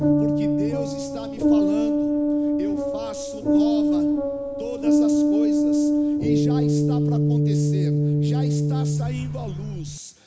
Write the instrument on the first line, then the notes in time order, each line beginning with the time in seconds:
tuba
0.00 D4
0.69 C#4
1.40 D4
2.74 C#4
3.45 D4
4.14 C#4
4.82 D4
6.22 D3